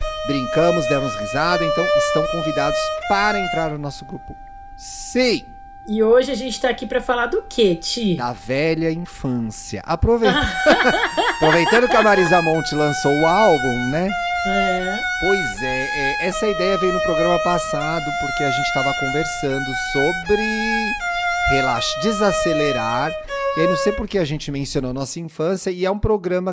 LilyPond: \new Staff \with { instrumentName = "violin" } { \time 4/4 \tempo 4 = 80 dis''2 d''4 dis''4 | f''4 g''2.~ | g''1~ | g''4.~ g''16 fis''4 ais''4 gis''16~ |
gis''8. fis''2 f''4 fis''16~ | fis''8. gis''4 dis''2 f''16~ | f''2 fis''4 gis''4 | f''4 dis''2 cis''4 | }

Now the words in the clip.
Brincamos, demos risada, então estão convidados para entrar no nosso grupo. Sim, E hoje a gente tá aqui pra falar do quê, Ti? da velha infância. Aproveit- Aproveitando que a Marisa Monte lançou o álbum, né? É. Pois é, é, essa ideia veio no programa passado, porque a gente estava conversando sobre relax, desacelerar. E aí não sei por que a gente mencionou nossa infância, e é um programa